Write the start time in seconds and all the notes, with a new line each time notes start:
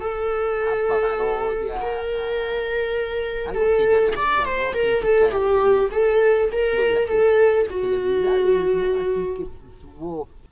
0.00 A4
1.81 A#4
3.54 A4
4.16 D5
4.45 C5
4.73 A#4
5.03 A4
5.30 G4
5.91 A4
6.52 A#4
7.07 A4
7.70 F#4